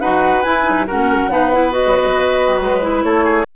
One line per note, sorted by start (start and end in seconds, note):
0.00 0.43 D#4
0.00 0.44 F#4
0.00 0.86 B4
0.00 0.42 F#5
0.42 0.63 E4
0.42 0.87 E4
0.42 0.86 G#5
0.63 0.85 D#4
0.86 1.30 C#4
0.86 1.29 F#4
0.86 1.30 A#4
0.86 1.73 F#5
1.29 2.59 B3
1.29 1.52 D#4
1.29 3.04 B4
1.52 1.71 E4
1.71 2.79 F#4
1.71 2.59 D#5
2.60 3.03 G#3
2.60 3.03 B4
2.81 3.44 E4
3.03 3.44 A3
3.03 3.24 A4
3.03 3.44 C#5
3.24 3.44 G#4